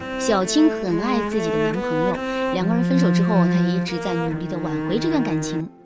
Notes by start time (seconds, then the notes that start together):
0.00 C4
0.43 A3
0.90 G#3
1.32 A3
1.74 B3
2.15 C4
2.60 F3
3.87 A#3
4.32 D#3